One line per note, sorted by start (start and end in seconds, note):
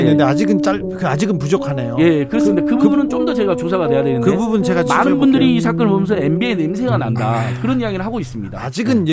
0.00 0.76 D4
0.80 1.55 F#3
1.55 2.31 C#4
2.32 3.08 D4
3.08 3.83 B3
3.83 4.58 A#3
4.59 5.32 B3
5.32 6.08 E3
6.12 6.87 F#3
6.87 7.63 B2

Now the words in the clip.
있는데 아직은 짤그 아직은 부족하네요. 예, 그렇습니다. 그, 그 부분은 그, 좀더 제가 조사가 돼야 되는데 그 부분 제가 많은 분들이 이 사건을 보면서 MB의 냄새가 난다 그런 이야기를 하고 있습니다. 아직은 네.